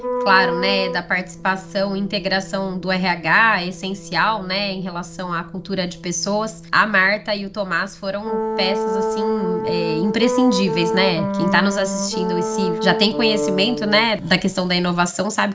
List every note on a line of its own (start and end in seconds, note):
0.00 0.96 B3
0.96 8.22 E3
8.24 10.17 A3
10.17 10.64 B3
10.64 11.12 A3
11.13 12.10 G3
12.10 13.07 A3
13.08 14.05 D3